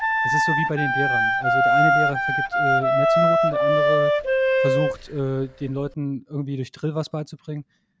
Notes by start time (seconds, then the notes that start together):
0.00 A5
0.75 G5
1.42 F5
2.12 G5
2.51 F5
2.81 E5
3.51 D5
4.24 C5